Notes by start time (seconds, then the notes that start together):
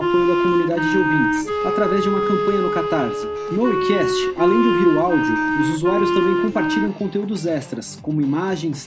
0.00 F4
0.73 D#4
1.44 G#4
3.61 F#4
4.36 F4
5.05 D#4
5.82 F4
6.51 D#4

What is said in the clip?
apoio da comunidade de ouvintes, através de uma campanha no Catarse. No WeCast, além de ouvir o áudio, os usuários também compartilham conteúdos extras, como imagens,